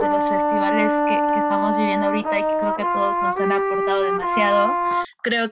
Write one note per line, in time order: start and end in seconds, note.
0.00 2.23 D4
2.23 2.80 D#4
2.80 3.36 F4
3.36 4.20 G4
4.21 5.05 F4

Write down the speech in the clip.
de los festivales que, que, estamos viviendo ahorita y que creo que a todos nos han aportado demasiado, creo